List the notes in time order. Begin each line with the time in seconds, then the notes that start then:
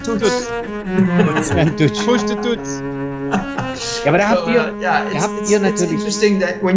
0.00 C#4
0.21 B3
0.42 A#3
0.65 G#3
0.85 F#3
1.06 F3
1.26 D#3
1.45 C#3
1.69 G#3
2.54 C#3
3.39 C#4
3.58 C4
3.77 A#3
4.23 G#3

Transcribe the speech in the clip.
Tutz. Tutz. Push the Tutz. Ja, aber da habt ihr, uh, yeah, da habt it's, ihr it's natürlich. interesting that when